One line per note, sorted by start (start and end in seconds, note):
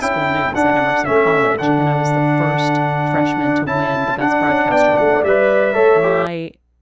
0.00 0.53 C#4
0.00 0.52 E4
0.00 4.70 A4
0.00 0.53 G5
0.54 1.07 D4
0.54 1.05 D4
0.54 1.04 F#5
1.04 1.59 A3
1.04 1.57 C#4
1.04 1.57 E5
1.58 3.13 D3
1.58 3.66 D4
1.58 3.66 F#5
3.13 3.65 D4
3.66 4.18 C#4
3.66 4.18 E4
3.66 4.18 A5
4.18 4.44 D4
4.18 5.25 D4
4.18 4.71 F#5
4.48 4.68 C#4
4.68 4.94 B3
4.68 5.74 D5
4.68 4.97 G5
4.97 5.23 A3
4.97 5.23 F#5
5.23 5.75 G3
5.23 5.73 B4
5.23 6.27 E5
5.73 6.27 A3
5.73 5.99 A4
5.73 6.26 C#5
6.02 6.27 G4